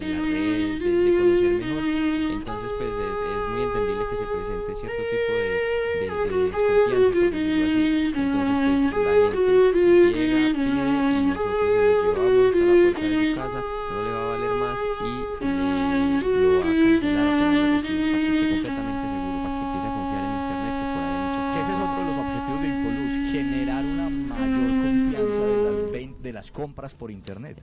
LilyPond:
\new Staff \with { instrumentName = "viola" } { \time 4/4 \tempo 4 = 74 dis'4 f'4 dis'4 gis'4~ | gis'2 ais'4. gis'16 fis'16 | gis'8 fis'16 f'16 dis'4 cis'4 gis'8 fis'8 | f'8 dis'8 cis'4 gis'4 fis'8 f'8 |
dis'8 gis'2~ gis'8 cis'4 | fis'8 e'8 d'4 dis'4 cis'4~ | cis'1~ | cis'2 c'4 gis4 | }